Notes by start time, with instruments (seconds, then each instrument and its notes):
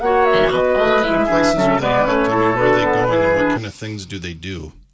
0.00 bassoon A#3, clarinet F#4, oboe C#5, flute F#5
0.25 flute E5
0.50 bassoon B3, oboe B4, flute D#5
0.78 bassoon A3
1.02 bassoon G#3, clarinet E4, flute E5
1.25 bassoon E3, clarinet D4, oboe G#4
1.54 bassoon F#3, clarinet C#4, oboe A4
1.80 bassoon G#3, clarinet B3, oboe B4, flute D5
2.05 bassoon A3, clarinet C#4, flute C#5
2.29 clarinet E4, oboe A4
2.56 bassoon D3, clarinet F#4, flute B4
2.80 clarinet B3
3.08 bassoon E3, clarinet E4, oboe G#4
3.34 clarinet D4